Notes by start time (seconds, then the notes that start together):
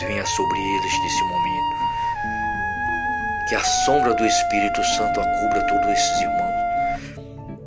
0.00 C#5
0.22 A#5
2.14 G#5
3.61 F#5
4.08 F5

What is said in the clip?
venha sobre eles nesse momento. Que a sombra do Espírito Santo a cubra todos esses irmãos.